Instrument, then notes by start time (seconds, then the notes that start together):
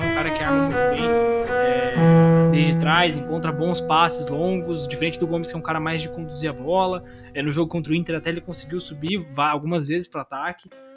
double bass
0.01 E4
0.26 D#4
0.45 C#4
0.72 B3
0.97 A#3
1.47 B3
1.96 E3
2.92 B3